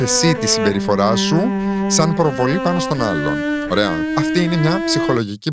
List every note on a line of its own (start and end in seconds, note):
0.00 0.35 B3
0.35 0.72 A3
0.73 2.21 G3
2.21 2.95 C4
2.96 3.70 D4
3.71 4.44 D#4
4.44 5.18 E4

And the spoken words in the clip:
εσύ τη συμπεριφορά σου σαν προβολή πάνω στον άλλον. Ωραία. Αυτή είναι μια ψυχολογική